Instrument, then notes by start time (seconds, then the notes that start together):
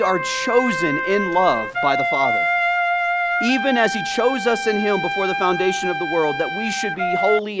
trumpet
0.00 C5
1.74 F5
3.48 G5
6.98 F5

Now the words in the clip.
are chosen in love by the Father. Even as He chose us in Him before the foundation of the world, that we should be holy